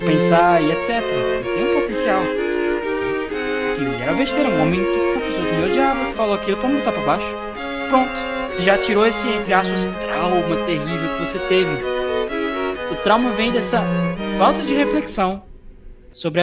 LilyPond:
<<
  \new Staff \with { instrumentName = "violin" } { \time 4/4 \tempo 4 = 127 c''4 cis''4 dis''4 cis''4 | c''4 ais'2 fis''4 | f''2 cis''4 dis''4 | f''4 dis''2. |
f''2 fis''4 f''4 | dis''2. e''4 | fis''4 dis''4 e''4 dis''4~ | dis''4 cis''4 dis''4 b'4 | }
  \new Staff \with { instrumentName = "violin" } { \time 4/4 a'4 ais'4 c''4 ais'4 | gis'2 g'4 gis'4~ | gis'8 ais'8 c''4 ais'4. gis'8~ | gis'8 ais'8 c''2. |
cis''1~ | cis''4 c''2 cis''4~ | cis''4 b'8 a'8 gis'8 ais'8 b'4~ | b'2 ais'4 gis'4 | }
  \new Staff \with { instrumentName = "viola" } { \time 4/4 f'2 fis'4 f'4 | dis'4 f'4 dis'2 | cis'4 c'4 f'4 dis'4 | f'8 g'8 gis'2.~ |
gis'2 fis'4 gis'4 | ais'4 gis'2. | fis'2 e'8 fis'8 gis'4~ | gis'2 dis'2 | }
  \new Staff \with { instrumentName = "cello" } { \time 4/4 f4 ais4 a4 ais4 | c'4 d'4 dis'4 c'4 | cis'4 a4 ais4 c'4 | cis'4 gis2. |
cis'4 c'4 ais4 gis4 | fis4 gis2 cis'4 | ais4 b4 cis'4 b8 ais8 | gis8 fis8 f4 g4 gis4 | }
>>